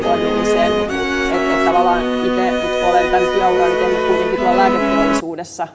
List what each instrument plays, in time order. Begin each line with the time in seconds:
0.00 cello G#3, viola B3, violin G#4 D#5
0.87 cello A#3, viola C#4, violin F#4 F#5
1.32 violin E5
1.72 cello B3, viola B3, violin D#5
2.61 viola F#4, violin B4
3.50 cello A3
4.35 cello G#3, viola B3, violin E5
4.78 viola C#4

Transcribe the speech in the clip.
joo, toimimiseen. Joo, et, et tavallaan itse, nyt kun olen tämän työurani tehnyt kuitenkin tuolla lääketeollisuudessa,